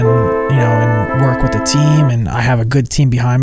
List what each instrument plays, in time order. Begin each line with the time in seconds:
0.00 tuba A3, trombone C4, horn E4, trumpet A4
0.54 tuba B3, trombone D4
1.06 tuba C4, trombone E4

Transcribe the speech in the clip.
and you know and work with the team and I have a good team behind